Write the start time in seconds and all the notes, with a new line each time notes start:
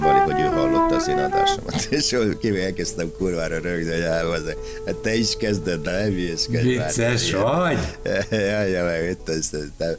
0.01 G4
0.27 F#4
0.51 E4
1.02 F#4
1.30 G4
1.55 A4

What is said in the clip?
Vali, hogy ő hallotta az én adásomat. És kívül elkezdtem kurvára rögni, hogy elhozzá. Hát te is kezded, de nem hülyeskedj. Vicces vagy? Jaj, meg itt, azt,